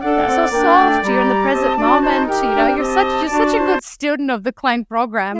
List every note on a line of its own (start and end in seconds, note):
0.00 0.26 D4
0.00 0.53 A4
0.00 1.52 D5
0.00 0.50 F#5
0.26 0.50 C4
0.50 0.75 A#3
0.50 1.04 D4
0.50 1.03 G5
0.78 1.02 A3
1.02 1.52 G3
1.02 1.78 G4
1.02 1.51 A#5
1.51 1.77 C4
1.51 1.77 D#5
1.51 2.26 A5
1.77 2.02 D4
1.77 2.26 F#4
1.77 2.02 D5
2.02 2.53 D#4
2.02 2.26 C5
2.26 3.27 G4
2.26 2.77 A#4
2.26 2.78 G5
2.55 2.76 D4
2.76 3.26 C4
2.76 3.26 D#5
2.82 3.79 A5
3.26 3.79 D4
3.26 3.79 F#4
3.26 3.51 D5
3.57 3.79 C5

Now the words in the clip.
Yeah. so soft. You're in the present moment. You know, you're such, you're such a good student of the Claimed program.